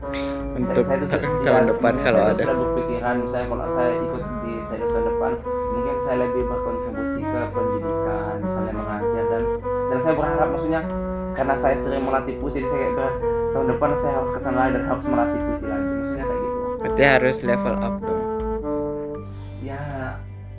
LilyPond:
\new Staff \with { instrumentName = "bassoon" } { \time 4/4 \tempo 4 = 100 cis4 fis4 b8 ais8 gis8 fis8 | e4 b,4 e4 gis4 | ais4 b2~ b8 cis'8 | dis'8 b8 e4 fis8 gis8 ais4 |
b4 e4 fis4 b,4~ | b,4 b4 ais4 b4 | cis'4 d'4 cis'4 b4 | a4 g4 a4 d4 | }